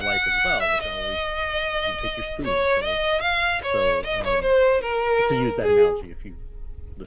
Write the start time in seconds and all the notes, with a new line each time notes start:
0.00 F#5
0.60 E5
0.80 D#5
2.44 C#5
2.82 D#5
3.21 F5
3.63 C#5
4.03 D#5
4.24 C#5
4.42 C5
4.81 A#4
5.61 G#4